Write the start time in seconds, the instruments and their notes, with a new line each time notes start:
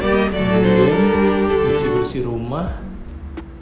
0.00 cello G3, viola A#3, violin G4 D5
0.15 violin D#5
0.31 cello F#3, viola A3, violin A4 D5
0.62 viola D4, violin C5
0.89 cello G3, violin A#4
1.20 violin G4
1.48 cello D3, violin A4
1.82 violin F#4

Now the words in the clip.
main game bersih bersih rumah.